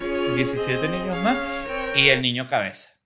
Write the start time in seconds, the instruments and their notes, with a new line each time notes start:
0.00 cello C#4, viola F4, violin G#4 C#5
0.55 cello C4, viola G#4, violin D#5
1.11 cello C#4, violin C#5 F5
1.64 cello C4, viola A#4, violin G5
1.95 cello A#3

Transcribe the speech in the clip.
17 niños más y el niño cabeza.